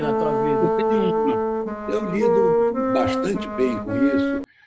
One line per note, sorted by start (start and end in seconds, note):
0.00 1.64 A3
1.64 2.19 G#3
2.19 2.72 A#3
2.72 3.28 C4
3.33 3.85 G#3
3.85 4.40 C#4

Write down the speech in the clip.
na tua vida. Eu, tenho uma, eu lido bastante bem com isso,